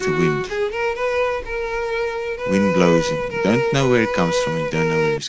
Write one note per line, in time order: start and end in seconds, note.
0.00 0.47 F#4
0.49 0.71 G#4
0.71 0.95 A#4
0.95 1.42 B4
1.45 2.37 A#4
2.37 3.29 B4
3.29 3.76 A#4
3.78 4.71 B4
4.71 5.18 A#4